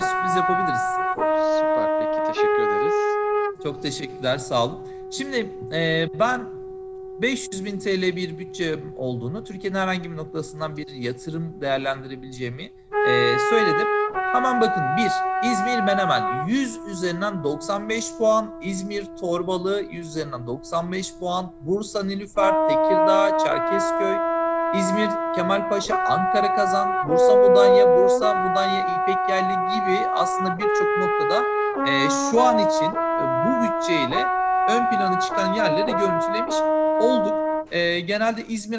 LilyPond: \new Staff \with { instrumentName = "trombone" } { \time 4/4 \tempo 4 = 51 fis'4 dis'4 gis'4 fis'4~ | fis'1~ | fis'2. gis'4 | fis'2 e'2~ |
e'2. dis'4 | e'2 fis'4 b4 | fis'2 gis'4 cis'8 dis'8 | e'4 fis'4 e'16 dis'16 e'8 dis'4 | }